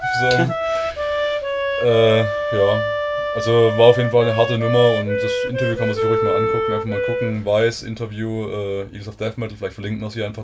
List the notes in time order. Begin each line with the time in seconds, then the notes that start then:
0.00 F#5
0.47 E5
0.95 D5
1.41 C#5
1.86 D5
4.17 C#5
4.58 D5
5.06 B4
5.52 C5
5.75 B4
5.95 A4
6.87 B4